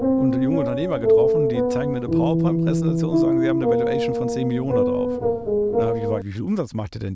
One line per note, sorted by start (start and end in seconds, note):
0.00 0.51 C4
0.51 1.03 C#4
1.03 1.54 A3
1.54 2.06 B3
2.08 3.10 E3
3.10 3.62 E4
3.62 4.67 A#3
4.69 5.21 B3
5.22 5.45 A#3
5.45 5.71 G#3
5.72 6.22 A#3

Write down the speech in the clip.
unter junge Unternehmer getroffen, die zeigen mir eine PowerPoint-Präsentation und sagen, sie haben eine Valuation von 10 Millionen da drauf. Und dann habe ich gefragt, wie viel Umsatz macht ihr denn?